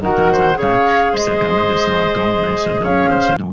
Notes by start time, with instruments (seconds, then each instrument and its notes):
0.00 bassoon D#3, clarinet F#4, oboe A#4, flute F#5
0.32 oboe C5
0.54 bassoon C#3, clarinet G#4, oboe C#5
0.60 flute F5
1.12 bassoon G#3, oboe C5, flute D#5
2.83 bassoon C#4, oboe C#5, flute F5
3.10 oboe C5